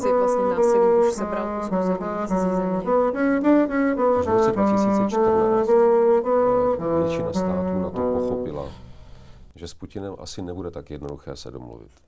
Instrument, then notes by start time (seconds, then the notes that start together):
bassoon
0.00 B3
0.55 A#3
1.16 G#3
1.70 F#3
1.99 G#3
2.28 F#3
2.84 B3
3.13 C#4
3.42 D4
3.68 C#4
3.95 B3
4.24 A3
4.55 G3
5.10 A3
5.66 A#3
6.23 B3
6.78 E3
7.33 F#3
7.92 B2